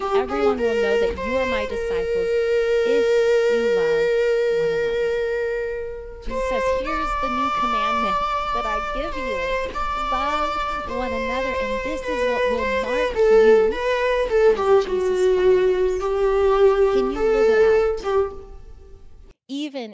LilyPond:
\new Staff \with { instrumentName = "viola" } { \time 4/4 \tempo 4 = 105 g'8 gis'8 ais'4 c''4 ais'4~ | ais'1~ | ais'2. c''4 | d''1 |
c''4 d''2 c''4~ | c''4 b'4 c''8 b'8 a'4 | b'4 a'8 g'8 fis'2 | g'2 a'4. g'8 | }